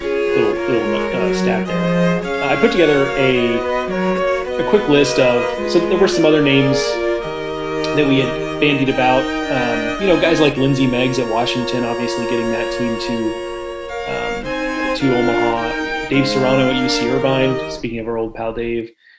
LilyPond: <<
  \new Staff \with { instrumentName = "violin" } { \time 4/4 \tempo 4 = 108 cis''2. dis''4 | f''4 fis''8 f''8 dis''4 cis''4 | dis''2. d''4~ | d''4 dis''2. |
g''2 gis''4 ais''4~ | ais''1~ | ais''4 f''4 gis''4 f''4 | g''4 f''2 dis''4 | }
  \new Staff \with { instrumentName = "violin" } { \time 4/4 gis'4 ais'2 c''4 | cis''2~ cis''8 b'8 ais'8 cis''8 | b'2. ais'4~ | ais'1 |
dis''2. cis''4~ | cis''1~ | cis''2 c''4 ais'4~ | ais'4 c''4 ais'2 | }
  \new Staff \with { instrumentName = "viola" } { \time 4/4 f'2 fis'4 gis'4~ | gis'4 fis'2.~ | fis'2 f'4. gis'8~ | gis'8 f'8 g'2. |
ais'2 dis'4 f'4~ | f'1~ | f'4 ais'4 dis'4 f'4 | dis'4. d'16 c'16 d'4 g'4 | }
  \new Staff \with { instrumentName = "cello" } { \time 4/4 cis'8 b8 ais8 gis8 fis4 f4 | cis'4 ais4 b4 fis8 ais8 | b4 ais4 gis4 ais4~ | ais4 dis2. |
dis'4 d'4 c'4 ais4~ | ais1~ | ais2 c'4 d'4 | dis'4 gis4 ais4 dis4 | }
>>